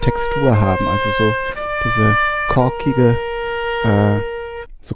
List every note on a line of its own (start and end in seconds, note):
0.00 0.52 A#4
0.53 1.55 C5
1.55 2.58 D5
2.59 4.66 A#4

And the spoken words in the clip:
Textur haben, also so diese korkige äh, so